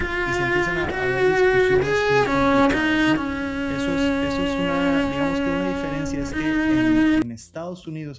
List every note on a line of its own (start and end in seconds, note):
0.00 0.88 F4
0.90 1.80 F#4
1.82 2.26 G#4
2.26 2.71 C#4
2.73 3.16 D#4
3.16 6.32 C#4
6.32 7.22 D#4